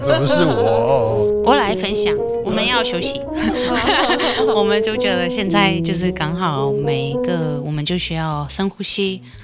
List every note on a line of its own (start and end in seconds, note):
0.00 0.26 C#4
0.26 0.53 C4
0.54 1.08 A#3
1.10 1.64 G#3
1.67 1.90 F#3
1.90 2.17 G#3
2.18 2.45 A#3
2.45 2.72 F#3
2.73 3.00 B3
3.02 3.27 C#4
3.27 3.53 D#4
3.53 3.80 B3
3.85 4.08 C#4
4.08 4.35 B3
4.36 4.90 A3
4.94 5.46 B3
5.46 6.00 E3
6.01 6.55 F#3
6.55 6.82 G#3
6.83 7.10 A#3
7.10 7.65 B3